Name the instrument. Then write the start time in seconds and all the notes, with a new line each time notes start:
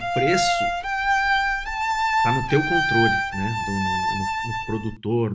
violin
0.00 F5
0.83 G5
1.65 A5
2.48 G5
3.31 A5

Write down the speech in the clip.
preço está no teu controle, né? Do, no, no, no produtor,